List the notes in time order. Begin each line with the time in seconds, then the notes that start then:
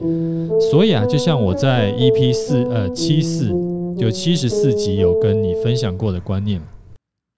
0.00 E3
0.48 A3
0.98 B3
1.49 C#4
1.75 B3
1.99 A3
2.47 B3
2.97 E3
3.48 F3
3.96 F#3
4.49 G#3
4.96 A3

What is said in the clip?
所以啊，就像我在 EP 四呃七四 就七十四集有跟你分享过的观念，